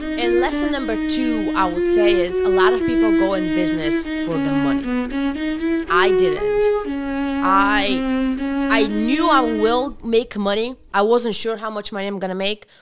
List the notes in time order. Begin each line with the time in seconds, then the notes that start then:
0.00 D#4
0.22 F4
0.50 D4
0.76 D#4
1.75 F4
2.29 F#4
2.79 E4
3.30 D#4
3.82 E4
4.04 D#4
4.32 C#4
4.84 B3
5.11 C#4
5.35 D#4
5.59 E4
5.88 F#4
6.36 G#4
6.85 C#4
7.86 C4
8.37 C#4
8.88 D#4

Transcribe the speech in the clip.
and lesson number two, I would say, is a lot of people go in business for the money. I didn't. I I knew I will make money. I wasn't sure how much money I'm gonna make,